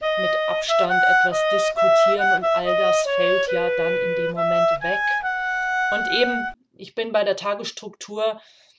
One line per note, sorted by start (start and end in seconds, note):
0.01 0.66 D#5
0.68 0.88 E5
0.88 1.30 F#5
1.30 1.74 D#5
1.75 2.18 E5
2.18 2.39 F#5
2.41 2.62 E5
2.63 3.05 D#5
3.05 3.47 C#5
3.47 4.34 B4
4.35 4.78 E5
4.80 5.22 G#5
5.22 6.53 F#5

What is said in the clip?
mit Abstand etwas diskutieren und all das fällt ja dann in dem Moment weg. Und eben, ich bin bei der Tagesstruktur.